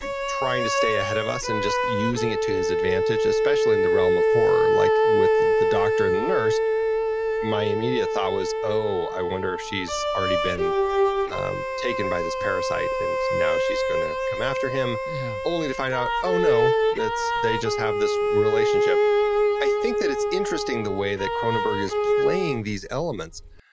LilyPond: \new Staff \with { instrumentName = "violin" } { \time 4/4 \tempo 4 = 85 cis''2 b'4 a'4~ | a'1~ | a'1~ | a'2 d''4 g'4 |
c''1~ | c''2~ c''8 ais'8 a'4 | ais'4 gis'2.~ | gis'2 ais'4 gis'4 | }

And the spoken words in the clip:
uh, trying to stay ahead of us and just using it to his advantage, especially in the realm of horror. Like with the doctor and the nurse, my immediate thought was, oh, I wonder if she's already been um, taken by this parasite, and now she's going to come after him, yeah. only to find out, oh no, that's they just have this relationship. I think that it's interesting the way that Cronenberg is playing these elements,